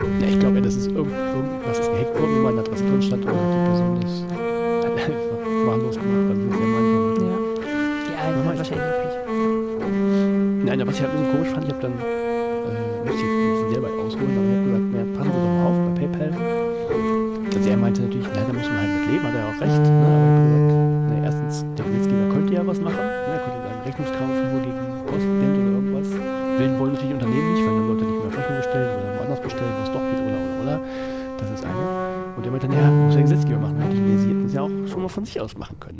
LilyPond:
\new Staff \with { instrumentName = "double bass" } { \time 4/4 \tempo 4 = 55 g4 c'8 ais8 a8 g8 f4 | ais4 a8 g8 a4 d'8 c'8 | b8 a8 g4 c'4 ais4 | a4 g4 f4 ais8 a8 |
g8. c'16 d'4 d2 | g4 b4 c'4 g4 | c'4 a4 b4 c'4~ | c'4 fis4 d4 g4 | }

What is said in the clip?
Ja, ich glaube, das ist irgend, irgendwas ist gehackt worden, wo meine Adresse drin stand und dann hat die Person das einfach wahllos gemacht. Also das ist ja meine Vermutung. Ja. Ja, Man hat wahrscheinlich noch Pech. Ja. Nein, was ich halt ein bisschen komisch fand, ich habe dann, äh, müsste ich jetzt ein bisschen sehr weit ausholen, aber ich habe gesagt, naja, passen Sie doch mal auf bei PayPal. Also er meinte natürlich, na, da muss man halt mit leben, hat er auch recht, ne? aber ich habe gesagt, na, erstens, der Gesetzgeber könnte ja was machen, ne? er könnte sagen, Rechnungskauf nur gegen Postident oder irgendwas. Willen wollen natürlich Unternehmen nicht, weil dann Leute nicht mehr auf Rechnung bestellen oder woanders bestellen, wo es doch geht, oder, oder, oder. Das ist eine. Und er meinte, naja, muss der Gesetzgeber machen. Meinte ich, nee, sie hätten es ja auch schon mal von sich aus machen können,